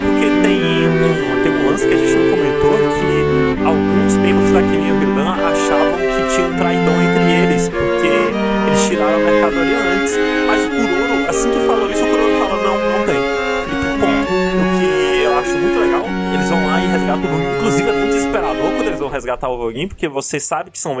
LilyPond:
<<
  \new Staff \with { instrumentName = "violin" } { \time 4/4 \tempo 4 = 101 g'2. a'4~ | a'2 g'2~ | g'4 d''4 e''4 f''4~ | f''4 cis''4 dis''4 c''4 |
f''4 fis''4 f''4 dis''4~ | dis''2 f''4 fis''8 f''8 | a''8 gis''2~ gis''8 fis''4~ | fis''4 f''2 dis''4 | }
  \new Staff \with { instrumentName = "violin" } { \time 4/4 d'4 e'8 fis'8 g'2~ | g'4 fis'4 d'2~ | d'4 g'2 a'4~ | a'4 f'4 ais'4 gis'4~ |
gis'2. g'4 | gis'4 c''4 cis''2~ | cis''2~ cis''8 b'8 ais'4~ | ais'4 gis'2. | }
  \new Staff \with { instrumentName = "viola" } { \time 4/4 b2 d'4 e'4 | d'4. c'8 b2~ | b4 d'4 c'2~ | c'4 ais2 dis'4 |
cis'4 dis'4 cis'4 ais4 | dis'4 gis'2 cis'4 | fis'2 f'4 cis'4~ | cis'2. dis'4 | }
  \new Staff \with { instrumentName = "cello" } { \time 4/4 g8 fis8 e4 b,4 c4 | d4 d,4 g,2 | g4 b4 c'4 f4~ | f4 ais8 gis8 g4 gis4 |
cis'4 c'4 cis'2 | c'4 gis4 cis'8 c'8 ais8 gis8 | fis4 ais8 b8 cis'4 fis4~ | fis4 cis4 cis'4 c'4 | }
>>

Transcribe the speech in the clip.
Porque tem um, tem um lance que a gente não comentou que alguns membros da Kineo Hildan achavam que tinha um traidor entre eles, porque eles tiraram a mercadoria antes. Mas o Kuroro, assim que falou isso, o Kuroro fala: não, não tem. E, ponto. É. O que eu acho muito legal, eles vão lá e resgatam o Voguin. Inclusive, é muito desesperador quando eles vão resgatar o Voguin, porque você sabe que são